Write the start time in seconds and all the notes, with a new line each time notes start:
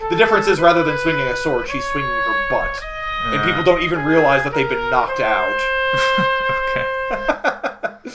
0.00 A4
0.58 B4
1.68 C#5
2.80 D#5
3.94 G#4
4.51 A#4
5.07 C5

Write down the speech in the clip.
The difference is rather than swinging a sword, she's swinging her butt and people don't even realize that they've been knocked out. okay.